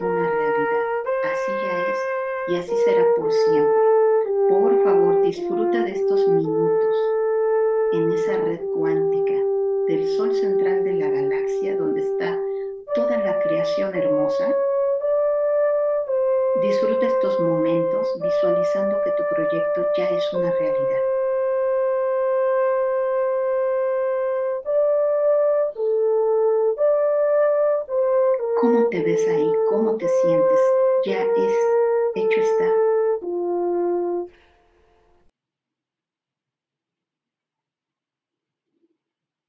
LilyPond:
\new Staff \with { instrumentName = "horn" } { \time 4/4 \tempo 4 = 56 ais'4 c''4. ais'8 a'4 | g'4 f'8 g'8 a'2 | g'1 | d''4 cis''4 d''4 c''4~ |
c''4 d''2 c''4~ | c''2. d''4 | a'4 d''4 c''8 ais'8 a'4 | c''4 ais'4 a'4 f'4 | }